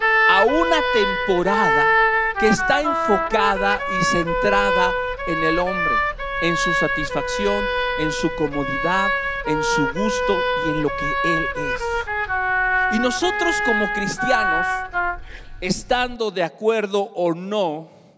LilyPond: \new Staff \with { instrumentName = "oboe" } { \time 4/4 \tempo 4 = 127 a'4 b'2 a'4~ | a'4 g'8 fis'8 e'4 a'8 b'8 | cis''4 b'2 cis''4 | d''4 cis''2 b'4~ |
b'2 cis''2 | ais'4 b'2 cis''4~ | cis''8 b'8 ais'8 gis'8 fis'2 | gis'2 fis'4. f'8 | }